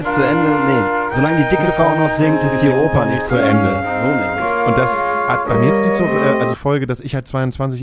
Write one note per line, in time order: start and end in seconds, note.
0.00 1.09 D4
0.00 1.12 F4
0.00 2.20 A#4
0.00 1.10 F5
1.10 3.30 D#4
1.10 2.19 D#4
1.10 2.19 G5
2.19 3.28 C4
2.19 4.38 G#4
2.19 3.29 G#5
3.29 3.82 C#4
3.29 3.84 C#4
3.29 5.47 F5
3.82 4.37 C4
3.82 4.38 D#4
4.38 4.92 A#3
4.38 5.48 F4
4.38 6.02 C#5
4.92 5.46 G#3
5.47 6.04 G3
5.47 6.02 A#3
5.47 6.54 D#5
6.02 6.54 A3
6.02 6.54 C4
6.02 6.54 G4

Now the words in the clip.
ist zu Ende. Nee, solange die dicke, Frau noch singt, ist die Oper nicht zu Ende. So nämlich. Und das hat bei mir jetzt die zur, äh, also Folge, dass ich halt 22